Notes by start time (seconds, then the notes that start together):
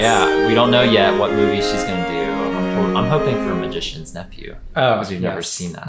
0.00 D#4 G4 A#4 G5
0.61 G#3 G#4 C5 D#5
0.93 F#4 A#4
1.25 C#4 F4 G#4 F5
1.56 C4 D#4
1.87 A#3 C#4 A#4
2.21 G#3
2.51 F#3 D#5
3.14 G#3 C4 G#4
3.44 F#4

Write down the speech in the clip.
Yes. yeah. We don't know yet what movie she's going to do. I'm ho- I'm hoping for Magician's Nephew. Oh, Because we've never seen that.